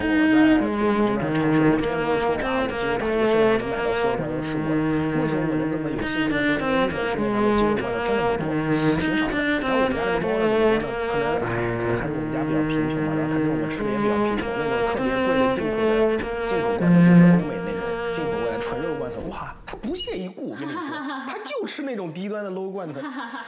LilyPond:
\new Staff \with { instrumentName = "cello" } { \time 4/4 \tempo 4 = 100 dis'4 gis4 dis4 ais4 | c'8 ais8 a4 ais4 dis4~ | dis2 dis'8 d'8 c'8 ais8 | gis4 ais4 dis4 dis'8 d'8 |
c'8 ais8 a4 ais4 ais,4 | dis2. gis4 | ais4 c'4 a4 ais4 | f4 ais2. | }